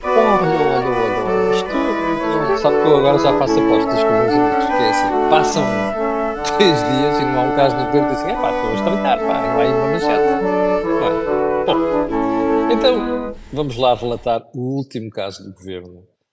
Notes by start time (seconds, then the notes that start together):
0.02 B3 F#4 B4 D5
0.41 A#3 C#5 F#5
0.80 B3 B4 D5
1.24 F#3 A4
1.65 G#3 E4 B4
2.18 A3 C#5
2.38 F#4 A4
2.46 G4
2.60 D3 F#4 B4
3.03 E3 E4 G#4
3.23 D4
3.43 A2 C#4 E4 A4
3.86 A3 A4 E5
4.25 D4 F#5
4.49 C#4
4.68 B3 B4 G5
5.08 A3 F#4 F#5
5.52 G3 B4 E5
5.92 A3 C#4 A4
6.34 D3 D4 F#5
7.92 D4
8.34 B3 B4
8.71 G3
8.79 E5
9.17 A3 C#4 A4
9.99 D3 D4 F#5
10.21 C#4
10.39 F#3 D4 D5
10.82 E3 E4 C#5
11.03 B4
11.24 D3 F#4
11.66 E3 E4 G#4
11.88 D4
12.07 A2 C#4 E4 A4
12.47 A3
12.90 G#3 B3 B4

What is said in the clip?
Olha, olha, olha, olha, isto, olha, sabe que eu agora já faço apostas com os meus amigos, que é assim, passam três dias e não há um caso no governo e dizem, é pá, estou a estabilizar, pá, não há aí uma manchete, não é? Bom, então vamos lá relatar o último caso do governo,